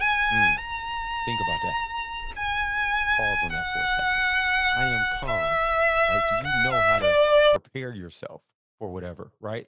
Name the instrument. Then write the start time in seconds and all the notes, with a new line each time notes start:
violin
0.00 G#5
0.57 A#5
2.36 G#5
3.50 F#5
5.27 E5
6.44 F#5
6.71 E5
7.01 D5